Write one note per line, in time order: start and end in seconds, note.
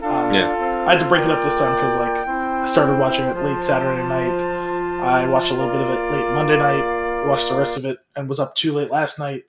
0.00 0.57 D4
0.00 2.25 F4
0.00 1.11 A4
0.00 1.11 F5
0.57 1.13 C4
1.11 2.25 A#3
1.11 2.26 D5
1.11 3.34 G5
2.25 3.32 C4
2.25 3.33 E4
2.25 5.59 C5
3.32 5.54 F3
3.32 7.77 F4
3.32 5.56 A5
5.56 7.77 A#3
5.56 7.77 D5
5.56 7.77 F5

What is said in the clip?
Um, Yeah. I had to break it up this time because, like, I started watching it late Saturday night. I watched a little bit of it late Monday night. Watched the rest of it and was up too late last night.